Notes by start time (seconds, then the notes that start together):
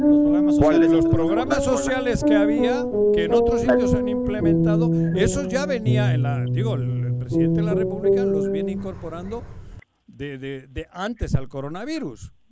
0.00 D4
0.71 E4
1.48 C#4
2.21 D4
2.57 B3
2.92 G#3
3.29 A#3
3.66 B3
4.40 E3
5.13 F#3
5.85 B2
7.31 E3
7.69 F#3
8.02 G3